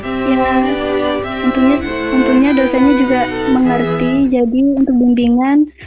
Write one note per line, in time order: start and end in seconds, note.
0.00 0.61 C4
0.00 0.62 C4
0.00 1.80 G4
0.00 0.62 E5
0.61 1.22 B3
0.61 1.21 D4
0.61 1.23 D5
1.23 1.83 C4
1.23 1.52 C4
1.23 1.80 E5
1.52 3.02 E4
1.80 2.42 A3
1.80 2.44 C5
1.80 2.40 F#5
2.42 3.01 B3
2.42 3.29 B4
2.42 2.73 G5
2.73 3.62 F#5
3.01 3.61 B2
3.01 3.62 D#4
3.29 3.59 A4
3.63 4.23 E3
3.63 4.23 B3
3.63 4.23 G#4
3.63 4.25 E5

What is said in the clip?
ya untungnya untungnya dosennya juga mengerti. Jadi untuk bimbingan